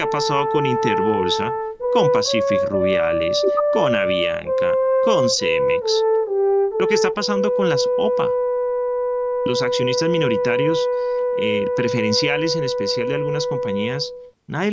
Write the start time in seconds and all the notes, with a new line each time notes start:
0.00 A4
1.80 B4
2.24 C#5
2.71 D5
4.45 C5
5.38 B4
5.81 A4
6.26 G4
6.71 A4
7.17 B4